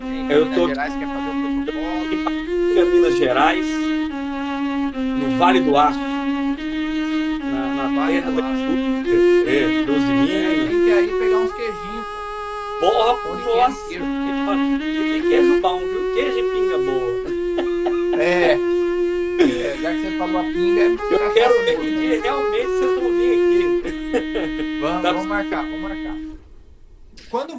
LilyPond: \new Staff \with { instrumentName = "viola" } { \time 4/4 \tempo 4 = 73 c'4 cis'4 dis'4 f'4 | dis'4 cis'4 c'4 cis'4 | dis'4 cis'4 c'4 f'8 dis'8 | cis'8 dis'8 f'8 fis'8 gis'2~ |
gis'4 cis'4 dis'8 f'8 fis'4~ | fis'4 f'2. | dis'4 f'8 gis'8 ais'8 dis'8 gis'8 fis'8 | f'4 dis'2. | }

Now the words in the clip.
tem de Minas tô... Gerais quer fazer o protocolo. Minas Gerais, no Vale do Aço, na, na terra da indústria. É, 12 é, Minas. É, tem que aí pegar uns queijinhos, pô. Porra, Pão nossa. Queijo. Aqui tem queijo bom, viu? Queijo e pinga boa. É. é já que você falou a pinga, é Eu quero ver boa, que né? dia realmente vocês vão vir aqui. Vamos, tá... vamos marcar, vamos marcar. quando